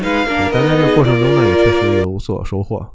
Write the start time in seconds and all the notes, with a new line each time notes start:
0.00 G#3 D#4 B4 F5
0.25 A#3 D4 A#4
0.50 B3 D#4 D#5
0.80 G#4
1.03 A#3 F4 A#4 D5